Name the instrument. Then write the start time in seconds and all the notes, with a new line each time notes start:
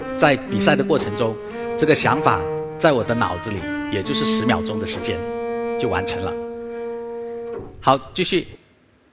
double bass
0.00 C4
0.46 G3
1.02 G#3
1.50 A#3
2.02 D#3
3.05 D#4
3.60 D4
4.04 A3
4.98 A#3